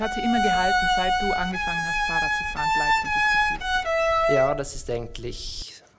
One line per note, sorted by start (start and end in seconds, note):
0.00 1.53 F#5
1.53 2.55 G#5
2.56 3.05 A5
3.05 3.56 G#5
3.60 3.84 F#5
3.84 4.61 E5